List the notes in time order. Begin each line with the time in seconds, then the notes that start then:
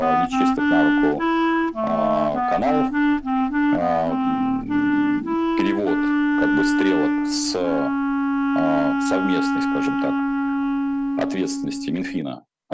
0.00 B3
0.29 C4
0.56 D4
1.17 E4
1.73 A3
2.31 B3
2.61 C4
2.90 D4
3.23 C4
3.50 D4
3.78 B3
4.05 C4
4.67 D4
5.22 E4
5.82 D4
7.58 C#4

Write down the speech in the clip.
нечистых на руку а, каналов, а, перевод как бы стрелок с а, совместной, скажем так, ответственности Минфина